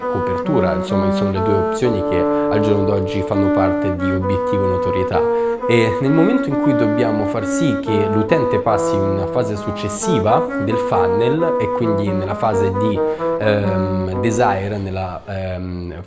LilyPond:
\new Staff \with { instrumentName = "bassoon" } { \time 4/4 \tempo 4 = 132 b4 fis4 g4 a4 | d2.~ d16 d'8.~ | d'8. cis'8 b2 ais8.~ | ais16 b4 cis'4 d'4.~ d'16~ |
d'16 cis'4 a4 b8. e4~ | e4 gis4 a8 b8 cis'8 b8 | ais4 b4 e8 fis8 gis8 ais8 | b8 dis8 e8 cis8 fis4 b,4 | }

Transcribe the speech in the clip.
copertura, insomma sono le due opzioni che al giorno d'oggi fanno parte di obiettivo notorietà. E nel momento in cui dobbiamo far sì che l'utente passi in una fase successiva del funnel e quindi nella fase di um, desire, nella um,